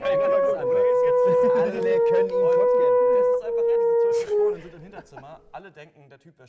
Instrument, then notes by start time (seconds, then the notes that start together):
horn
0.00 C#5
0.59 B4
1.74 A#4
2.29 B4
3.43 A#4
4.27 G#4